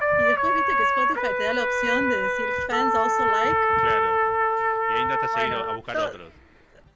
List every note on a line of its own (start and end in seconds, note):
0.00 0.36 D5
0.36 1.14 C#5
1.15 2.71 B4
2.71 5.83 A4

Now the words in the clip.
y después viste que Spotify te da la opción de decir fans also like. Claro. Y ahí intentaste Bueno, seguir a buscar todo- otros.